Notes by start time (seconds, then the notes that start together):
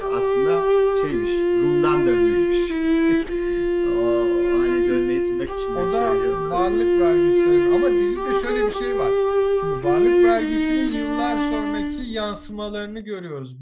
0.00 G4
1.10 F4
2.69 E4
3.28 F4
5.48 G4
6.56 F4
8.16 G4
8.44 G#4
8.73 G4
9.82 F4
10.36 D#4
10.91 D4